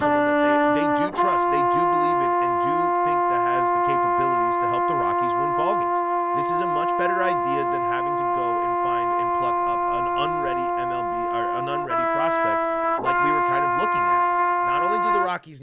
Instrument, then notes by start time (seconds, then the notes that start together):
trombone
0.00 D4
1.16 F4
11.89 E4
13.05 F4